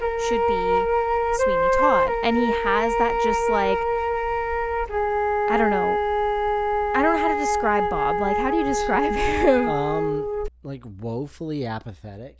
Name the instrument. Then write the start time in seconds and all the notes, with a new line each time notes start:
flute
0.00 A#4
1.38 C5
2.07 A#4
4.89 G#4